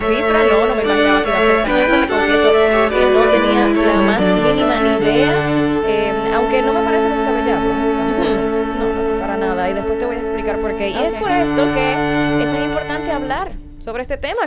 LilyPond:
<<
  \new Staff \with { instrumentName = "violin" } { \time 4/4 \tempo 4 = 144 e''2 fis''4 e''4 | g''4 fis''4 e''4 d''4~ | d''4 cis''4 d''4 e''4 | fis''2 e''2~ |
e''1~ | e''1~ | e''2. fis''4~ | fis''1 | }
  \new Staff \with { instrumentName = "violin" } { \time 4/4 cis''2 d''4 cis''4 | b'4 a'8 d''4 cis''8 b'4~ | b'4 a'2.~ | a'1~ |
a'1~ | a'1~ | a'1~ | a'1 | }
  \new Staff \with { instrumentName = "viola" } { \time 4/4 a'1 | d'8 e'8 fis'16 g'16 a'4 g'8 fis'4 | e'2 d'4. cis'8 | d'2 cis'2~ |
cis'1~ | cis'1~ | cis'2. d'4~ | d'1 | }
  \new Staff \with { instrumentName = "cello" } { \time 4/4 a2 d'4 a4 | b8 cis'8 d'4 a4 b8 a8 | gis4 a8 g8 fis8 d8 a4 | d2 a2~ |
a1~ | a1~ | a2. d4~ | d1 | }
>>